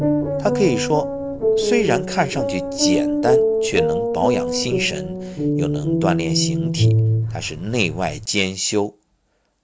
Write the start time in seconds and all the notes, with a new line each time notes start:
0.00 D4
0.23 C#4
0.45 B3
0.92 C#4
1.41 A3
1.60 G#3
1.85 F#3
2.35 C#4
2.79 D4
3.25 A3
3.74 A#3
4.20 B3
4.70 F#3
5.37 D3
5.83 E3
6.78 A2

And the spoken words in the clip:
它可以说。虽然看上去简单，却能保养心神，又能锻炼形体，它是内外兼修，